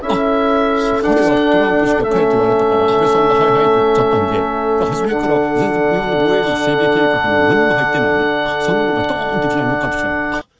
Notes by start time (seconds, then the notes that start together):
0.00 C#4 E4 A4 E5
1.01 D4 F#5
2.03 A3 C#4 E5
5.08 D3 D4 F#5